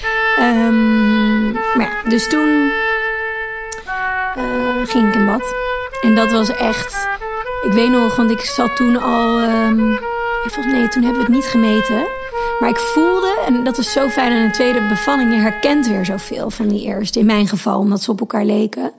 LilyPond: \new Staff \with { instrumentName = "oboe" } { \time 4/4 \tempo 4 = 117 a'4 b'2 a'8 gis'8 | a'2.~ a'8 fis'8~ | fis'8 b'4 a'4 b'4 c''8~ | c''8 b'4 g'8 a'8 b'4.~ |
b'8 cis''4 dis''4 cis''8 b'8 ais'8~ | ais'8 gis'4 ais'8 c''2 | ais'2. gis'4~ | gis'1 | }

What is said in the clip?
Um, maar ja, dus toen ging ik in bad. En dat was echt. Ik weet nog, want ik zat toen al. Um, nee, toen hebben we het niet gemeten. Maar ik voelde, en dat is zo fijn aan een tweede bevalling, je herkent weer zoveel van die eerste. In mijn geval, omdat ze op elkaar leken.